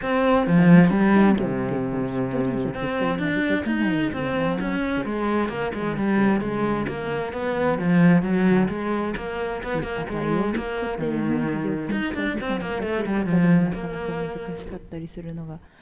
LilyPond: \new Staff \with { instrumentName = "cello" } { \time 4/4 \tempo 4 = 131 c'4 f4 g4 c4~ | c2 c'4 d'4 | dis'4 c'4 cis'4 gis4 | ais8 gis8 g4 gis4 ais4 |
b4 f4 fis4 gis4 | ais4 b8 ais8 gis4 ais4 | dis2 dis'8 d'8 c'8 ais8 | a8 g8 f4 ais2 | }